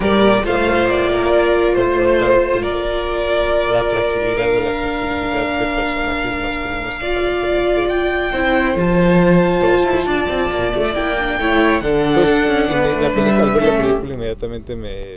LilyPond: <<
  \new Staff \with { instrumentName = "violin" } { \time 4/4 \tempo 4 = 137 d''4 f''4 d''2 | c''2 d''2~ | d''2 f''2~ | f''1~ |
f''2 g''2 | a''1~ | a''4 g''2 fis''4~ | fis''2 e''2 | }
  \new Staff \with { instrumentName = "violin" } { \time 4/4 ais'4 c''4. ais'4. | c''2 ais'2~ | ais'1~ | ais'1 |
d''2. c''4~ | c''2. d''4~ | d''2 cis''4 a'4~ | a'4 b'2 a'8 g'8 | }
  \new Staff \with { instrumentName = "viola" } { \time 4/4 g'4 f'2.~ | f'1~ | f'2 d'2~ | d'1 |
f'2. e'4 | f'1~ | f'4 e'8 d'8 e'4 d'4~ | d'2. cis'4 | }
  \new Staff \with { instrumentName = "cello" } { \time 4/4 g4 a4 ais2 | a2 ais2~ | ais1~ | ais1~ |
ais2. c'4 | f2 f'8 e'8 d'8 c'8 | ais8 a8 ais4 a4 d4 | d'8 cis'8 b8 a8 g4 a4 | }
>>